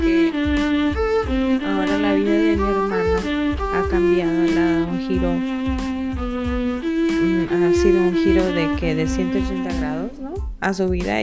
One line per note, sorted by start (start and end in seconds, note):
0.00 0.32 E4
0.32 0.95 D4
0.95 1.26 A4
1.26 1.59 C4
1.59 2.24 D4
2.25 2.58 E4
2.58 2.90 G4
2.90 3.22 A4
3.22 3.55 D4
3.58 3.90 G4
3.90 4.22 F4
4.22 4.87 E4
4.87 6.16 C4
6.16 6.81 B3
6.82 7.47 E4
7.49 8.12 F4
8.12 8.45 E4
8.46 8.79 D4
8.80 10.11 C4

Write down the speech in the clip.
que ahora la vida de mi hermano ha cambiado, ha dado un giro ha sido un giro de que de 180 grados, ¿no? A su vida